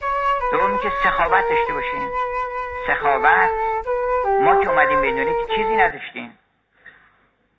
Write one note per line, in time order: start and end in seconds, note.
0.01 0.39 C#5
0.39 0.81 B4
0.81 1.22 C#5
1.27 1.65 A#4
1.65 3.00 B4
3.00 3.83 A4
3.85 4.23 B4
4.23 4.65 G4
4.67 5.04 C5
5.04 5.46 A#4
5.48 5.89 A4